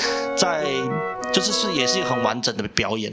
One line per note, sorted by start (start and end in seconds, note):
0.00 0.58 A#3
0.00 0.58 C#4
0.00 0.60 C#5
0.00 0.87 F#5
0.58 1.16 F#3
0.58 1.48 F#4
0.58 1.14 A#4
0.89 1.18 E5
1.14 2.33 B3
1.14 1.44 B4
1.14 1.48 D#5
1.48 1.75 E4
1.48 1.77 A#4
1.48 1.77 C#5
1.75 2.33 F#4
1.75 2.33 B4
1.75 2.33 D#5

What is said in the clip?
在。就是是也是一个很完整的表演。